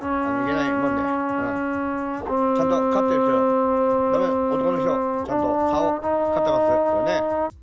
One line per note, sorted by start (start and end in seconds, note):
0.00 2.25 C#4
2.27 5.27 C4
5.27 6.01 D4
6.01 7.50 D#4